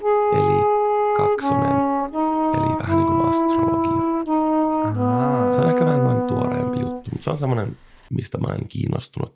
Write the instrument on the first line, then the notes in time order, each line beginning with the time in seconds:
saxophone
0.00 G#4
1.37 C#4
2.10 D#4
2.84 E4
4.24 D#4
4.92 B3